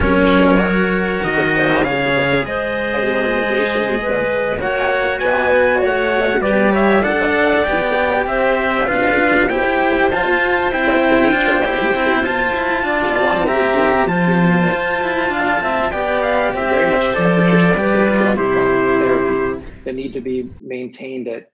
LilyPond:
<<
  \new Staff \with { instrumentName = "trumpet" } { \time 4/4 \tempo 4 = 98 cis''2 dis''4 f''4 | dis''2.~ dis''8 fis''8~ | fis''8 gis''4 fis''4 d''8 e''8 fis''8~ | fis''8 g''4 e''4 f''4 g''8~ |
g''8 a''4 g''2~ g''8 | a''2 ais''4 a''4~ | a''2 g''8 f''8 e''4 | d''2 c''2 | }
  \new Staff \with { instrumentName = "clarinet" } { \time 4/4 ais'2~ ais'8 c''8 cis''4 | c''2~ c''8 b'4 cis''8~ | cis''8 b'4 cis''4 b'8 cis''8 d''8~ | d''4. c''4 b'4 c''8~ |
c''1~ | c''4 d''4 e''4 c''4~ | c''4 f''8 e''8 d''4 c''4~ | c''4 b'4 g'2 | }
  \new Staff \with { instrumentName = "cello" } { \time 4/4 cis'4 fis'2 gis'4~ | gis'2.~ gis'8 fis'8~ | fis'2~ fis'8 g'4 a'8~ | a'8 g'2 f'4 g'8~ |
g'8 f'4 e'4 f'8 g'8 e'8 | f'2 g'4 f'4~ | f'2 g'2 | a'4 g'8 f'8 e'2 | }
  \new Staff \with { instrumentName = "cello" } { \time 4/4 fis2 dis4 cis4 | gis2.~ gis8 ais8~ | ais8 b4 a4 g4 d'8~ | d'8 b4 c'4 d'4 e'8~ |
e'8 f'4 c'4 d'8 e'8 c'8 | f'8 e'8 d'8 c'4. f4 | f'8 e'8 d'8 c'8 b4 c'4 | f4 g4 c2 | }
>>